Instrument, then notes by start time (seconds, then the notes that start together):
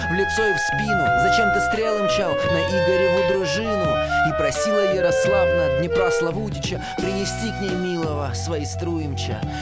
clarinet
0.00 G#5
0.86 F5
1.80 D#5
2.24 C#5
2.69 C5
3.39 C#5
3.63 D#5
4.08 F5
4.29 D#5
4.55 D5
4.96 C5
5.87 A#4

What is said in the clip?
В лицо и в спину. Зачем ты стрелы мчал На Игореву дружину? И просила Ярославна Днепра Славутича Принести к ней милого Свои струимча